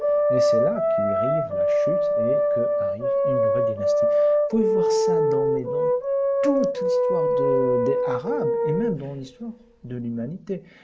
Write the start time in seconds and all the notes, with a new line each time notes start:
0.00 D5
0.74 E5
1.50 D5
3.00 C#5
3.77 D5
4.50 A4
5.64 B4
6.00 C#5
6.74 B4
8.24 A#4